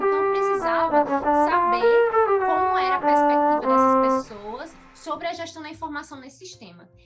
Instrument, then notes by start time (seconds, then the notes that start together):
trombone
0.00 G4
0.61 E4
0.90 D4
1.06 C#4
1.24 D4
1.50 F4
1.80 A#4
2.12 A4
2.27 G4
2.40 F#4
3.01 D4
3.63 C4